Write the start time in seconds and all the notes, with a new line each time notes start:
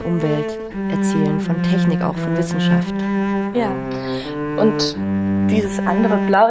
0.00 A3
0.73 G3
1.43 F3
2.14 E3
2.49 F3
2.84 G3
3.53 C3
4.23 D3
4.95 G2
5.64 G3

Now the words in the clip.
Umwelt erzählen, von Technik, auch von Wissenschaft. Ja, und dieses andere Blau,